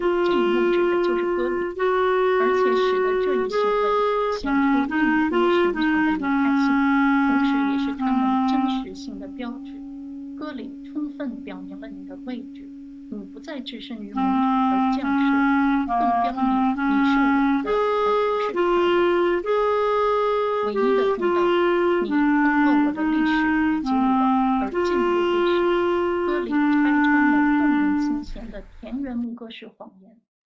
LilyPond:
\new Staff \with { instrumentName = "clarinet" } { \time 4/4 \tempo 4 = 68 f'2 fis'2 | gis'4 cis'8 dis'8 f'8 dis'8 cis'4~ | cis'4 c'4 cis'2~ | cis'1 |
c'4 cis'4 ais8 c'8 cis'4 | gis'4 f'4 gis'4. g'8 | f'4 d'4 dis'4 c'4 | f'2 d'2 | }